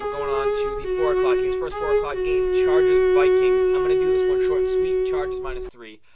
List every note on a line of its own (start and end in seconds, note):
0.00 0.84 G#4
0.84 1.68 F#4
1.71 2.12 G#4
2.12 5.69 F#4